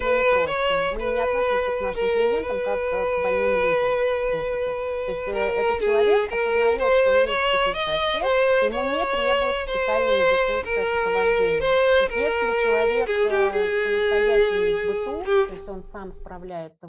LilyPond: \new Staff \with { instrumentName = "violin" } { \time 4/4 \tempo 4 = 124 b'4 cis''4 b'2 | ais'4 b'2.~ | b'2. ais'4 | gis'4 ais'4 c''4 cis''4 |
dis''4 c''4 cis''2 | c''2 ais'2 | c''4 ais'2 gis'8 g'8 | gis'2.~ gis'8 g'8 | }